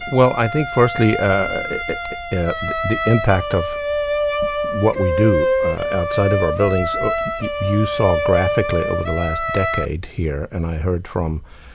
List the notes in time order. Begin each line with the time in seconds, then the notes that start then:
0.00 F5
2.45 E5
3.28 D5
4.94 C5
5.77 D5
6.59 E5
7.41 D5
9.04 E5